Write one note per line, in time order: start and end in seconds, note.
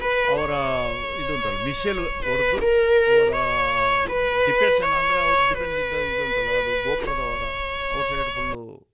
0.00 0.37 B4
0.37 2.22 C#5
2.22 2.59 B4
2.61 3.33 A#4
3.33 4.07 C#5
4.08 4.81 B4
4.81 5.54 C#5
5.54 7.02 B4
7.06 8.54 C#5